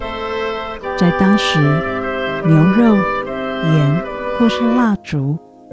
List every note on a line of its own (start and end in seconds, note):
0.00 0.80 A3
0.00 0.80 A4
0.00 0.79 C5
0.00 0.80 E5
0.80 1.60 B3
0.80 4.43 G4
0.80 2.02 D5
0.80 1.61 G5
1.60 2.40 C4
1.60 2.42 E5
2.02 2.42 C5
2.40 2.81 G3
2.40 2.84 B4
2.40 3.23 D5
2.84 3.26 B3
2.84 3.24 D5
3.25 4.07 C4
3.25 4.03 C5
3.25 4.05 E5
4.03 4.86 B3
4.03 4.84 B4
4.03 4.86 D5
4.43 4.84 F#4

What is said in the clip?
在当时，牛肉、盐或是蜡烛